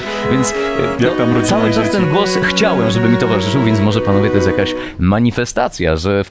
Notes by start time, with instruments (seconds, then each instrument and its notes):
0.00 cello G#3 B3, violin G#4 E5
0.52 cello A#3 C#4
0.99 cello B3 D#4, violin F#4 D#5
1.47 cello E4, violin B4
1.94 cello F#3 F#4, violin C#5
2.45 cello C#4
2.93 cello F#4, violin A#4
3.39 cello E4
3.89 cello B2 D#4, violin F#4 B4